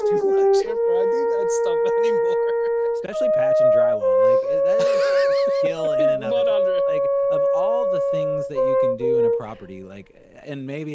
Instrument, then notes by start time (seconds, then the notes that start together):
horn
0.00 G#4
0.20 G4
0.66 A#4
3.11 D#5
4.00 C5
4.42 C#5
5.76 D#5
6.21 C#5
8.54 C5
9.00 A#4